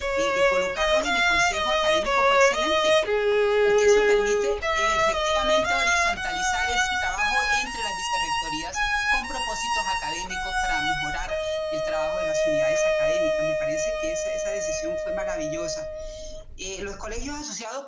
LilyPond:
\new Staff \with { instrumentName = "violin" } { \time 4/4 \tempo 4 = 117 cis''4. dis''8 f''4 dis''4 | cis''4 dis''4 gis'2~ | gis'4 e''4 dis''4 f''4 | fis''2 gis''4 ais''4~ |
ais''4 gis''4 ais''2 | fis''2 dis''2~ | dis''1~ | dis''1 | }